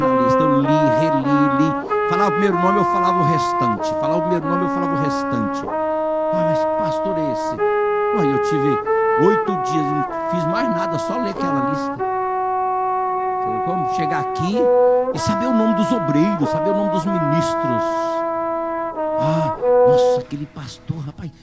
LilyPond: \new Staff \with { instrumentName = "trombone" } { \time 4/4 \tempo 4 = 95 c'4 dis'4 cis'4 gis'4 | f'2 dis'4 cis'4~ | cis'4 dis'2. | gis'2 a'4 fis'4 |
e'2 cis'4 fis'4~ | fis'2. b4 | e'2 dis'4 e'4~ | e'2 dis'4 b4 | }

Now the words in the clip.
na lista. Eu li, reli, li. Falava o primeiro nome, eu falava o restante. Falava o primeiro nome, eu falava o restante. Ah, mas que pastor é esse? Aí eu tive oito dias, não fiz mais nada, só ler aquela lista. Como chegar aqui e saber o nome dos obreiros, saber o nome dos ministros. Ah, nossa, aquele pastor, rapaz,